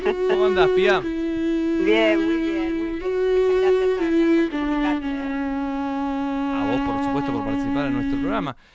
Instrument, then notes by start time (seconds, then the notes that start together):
viola
0.00 F#4
1.02 E4
3.00 F#4
3.99 E4
4.51 D4
5.00 C#4